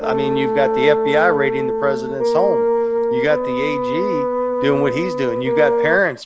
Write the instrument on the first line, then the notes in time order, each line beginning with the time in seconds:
bassoon
0.00 A3
2.17 A#3
3.26 B3
5.44 A#3